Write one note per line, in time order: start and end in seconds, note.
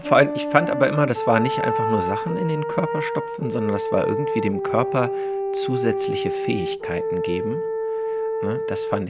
0.03 1.13 D4
1.13 2.26 A4
2.26 3.39 A#4
3.41 4.52 A4
4.52 6.79 G4
6.80 9.07 A4